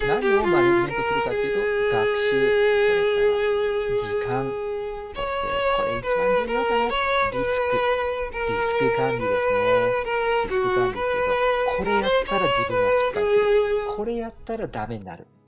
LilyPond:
\new Staff \with { instrumentName = "violin" } { \time 4/4 \tempo 4 = 137 gis'8 g'8 f'4 ais'4 gis'4~ | gis'1~ | gis'2.~ gis'8. cis''16~ | cis''4.~ cis''16 b'4 ais'4 cis''16~ |
cis''8. b'2~ b'16 ais'4~ | ais'4 b'2 ais'4 | fis'4 b'2 ais'8 c''8 | cis''4 b'4 gis'2 | }